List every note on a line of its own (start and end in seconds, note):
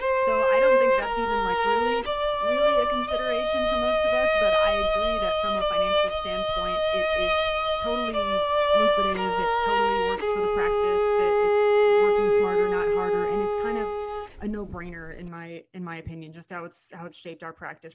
0.00 1.02 C5
1.02 2.03 A#4
2.05 3.07 D5
3.07 5.60 D#5
5.60 6.09 D5
6.09 8.13 D#5
8.13 9.15 D5
9.16 10.18 A#4
10.20 14.27 G#4